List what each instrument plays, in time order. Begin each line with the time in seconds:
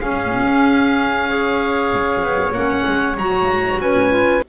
0.00 double bass C#4, clarinet C#4, flute G#4, oboe F5
1.27 clarinet G#4, flute C#5
2.22 double bass B3
2.51 double bass A#3, clarinet C#4, oboe F#5
2.86 double bass G#3
3.17 double bass F#3, clarinet F#4, oboe A#5
3.79 double bass C#4, flute B4, oboe G#5
4.09 clarinet F4